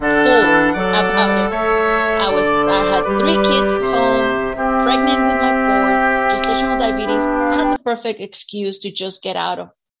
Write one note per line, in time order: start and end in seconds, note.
0.00 0.37 D3
0.00 0.75 D4
0.00 0.73 A4
0.00 1.50 F#5
0.40 0.75 E3
0.73 1.12 F#3
0.73 3.03 A4
0.73 1.49 D5
1.12 1.50 G3
1.50 2.27 A3
1.50 2.26 C#5
1.50 2.26 E5
2.28 3.04 D3
2.28 2.66 D5
2.28 3.81 D5
2.66 3.03 C5
3.04 3.79 G3
3.04 4.55 G4
3.04 3.80 B4
3.79 4.55 C3
3.79 4.56 C5
3.79 7.38 E5
4.55 7.02 C4
4.55 7.76 G4
7.04 7.76 B3
7.04 7.76 D4
7.38 7.57 F5
7.62 7.76 G5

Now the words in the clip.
full about it. I was I had three kids home, pregnant with my fourth, gestational diabetes. I had the perfect excuse to just get out of